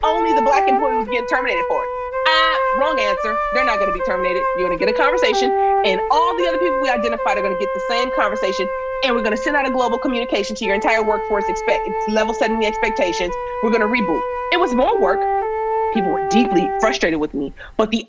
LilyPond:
\new Staff \with { instrumentName = "flute" } { \time 4/4 \tempo 4 = 113 a'4 g'8 a'8 b'2 | c''2 d''4. c''8~ | c''4 b'4 g'4 a'8 ais'8 | c''4 d''8 c''2~ c''8~ |
c''1 | a'1~ | a'4 b'2. | g'4 a'4 g'2 | }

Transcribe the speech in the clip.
only the black employee was getting terminated for it. Ah, wrong answer. They're not going to be terminated. You're going to get a conversation, and all the other people we identified are going to get the same conversation and we're going to send out a global communication to your entire workforce, expect level setting the expectations. We're going to reboot. It was more work. People were deeply frustrated with me, but the